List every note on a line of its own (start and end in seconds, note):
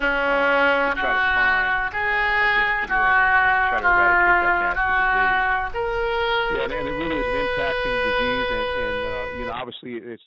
0.00 0.95 C#4
0.95 1.90 F#4
1.92 2.87 G#4
2.88 3.81 F#4
3.81 4.74 F4
4.74 5.70 F#4
5.74 6.69 A#4
6.70 9.53 B4